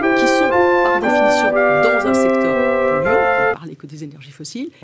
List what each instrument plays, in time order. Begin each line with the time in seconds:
0.00 tuba E4, trombone G4, horn C5, trumpet G5
0.50 trombone F4, tuba F4, trumpet A5
1.02 tuba B3, trombone D4, horn D5, trumpet G5
1.51 trombone G4, trumpet F5
2.03 tuba C4, horn C5, trumpet E5
2.53 tuba B3
3.04 tuba A3, trombone A4, trumpet F5